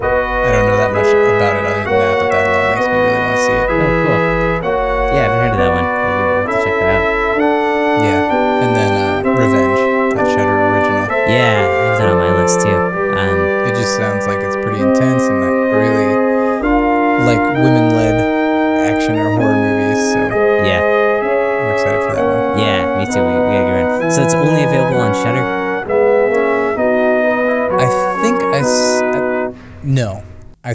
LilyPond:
<<
  \new Staff \with { instrumentName = "trumpet" } { \time 4/4 \tempo 4 = 65 dis''4 e''4 fis''8 e''8 dis''4 | e''4 fis''4 d''4 e''4 | fis''4 g''4 e''4 d''4 | e''8 f''8 d''2. |
dis''2 f''4 g''4~ | g''8. ais''16 gis''4 dis''4 e''4 | fis''2 gis''4 fis''4 | e''4 dis''4 cis''4 b'4 | }
  \new Staff \with { instrumentName = "horn" } { \time 4/4 b'2 cis''4 b'4~ | b'4 cis''4 b'4 a'4~ | a'4 g'2. | c''2 b'2 |
c''2 ais'2~ | ais'4 gis'4 c''4 cis''4~ | cis''4 b'2~ b'8 ais'8 | gis'4 fis'8 b'4 ais'8 fis'4 | }
  \new Staff \with { instrumentName = "trombone" } { \time 4/4 fis'4 gis'4 fis'2 | gis'4 fis'2 e'4 | d'2 c'4 d'4 | a'8 g'8 a'4 g'2~ |
g'4 gis'4 f'4 dis'4~ | dis'2 gis'2 | cis'4 dis'4 e'8 dis'8 cis'4 | b8 cis'8 dis'8. e'16 fis'8 cis'8 dis'4 | }
  \new Staff \with { instrumentName = "tuba" } { \time 4/4 b4 gis4 ais4 b4 | e4 ais4 b4 cis'4 | d'4 b4 c'4 b4 | a4 f4 g2 |
c'2 d'4 dis'4~ | dis'4 c'4 gis4 cis'4 | ais4 b4 e4 fis4 | gis8 ais8 b4 fis4 b4 | }
>>